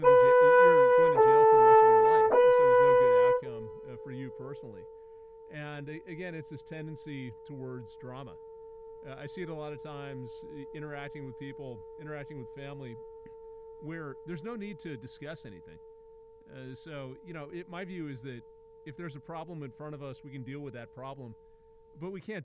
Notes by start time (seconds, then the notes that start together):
0.02 B4
1.15 A4
2.32 B4
3.42 A4